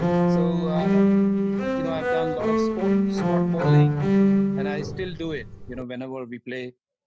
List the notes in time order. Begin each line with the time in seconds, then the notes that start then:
0.00 F3
0.79 G3
1.59 C4
1.99 B3
2.42 A3
2.79 G3
3.20 F3
3.63 D3
4.00 G3